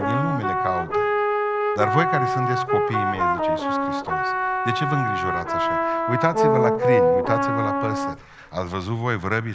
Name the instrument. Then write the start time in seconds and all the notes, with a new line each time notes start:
trombone
0.00 C#4
0.42 F#4
0.91 G#4
1.78 F#4
2.68 G#4
2.93 F#4
3.18 F4
3.37 D#4
3.59 C#4
4.09 F#4
5.45 E4
6.33 A3
6.78 B3
7.25 C#4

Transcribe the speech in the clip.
din lume le caută. Dar voi care sunteți copiii mei, zice Iisus Hristos, de ce vă îngrijorați așa? Uitați-vă la crini, uitați-vă la păsări. Ați văzut voi vrăbii